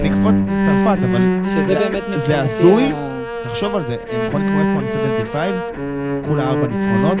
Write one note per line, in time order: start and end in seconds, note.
0.01 0.47 G2
0.47 0.95 G3
0.96 1.44 F#3
1.44 1.68 G3
1.68 1.92 A3
1.94 2.42 A#3
2.42 2.90 A3
2.91 4.07 A#3
4.07 4.31 A3
4.33 4.80 G3
4.80 5.26 A3
5.26 5.74 A#3
5.76 6.24 C#3
6.24 6.70 D3
6.70 7.18 G3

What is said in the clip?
נקפוץ לצרפת, אבל שזה זה- באמת מבחינתי... זה הזוי? ה- תחשוב על זה, אה, מכונית כמו F175, כולה ארבע ניצחונות,